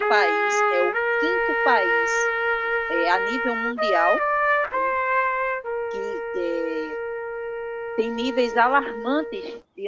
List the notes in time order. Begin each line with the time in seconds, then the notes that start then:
0.00 G#4
0.93 A#4
3.77 D#5
4.19 D5
4.71 C5
5.63 A#4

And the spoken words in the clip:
país é o quinto país é, a nível mundial que é, tem níveis alarmantes de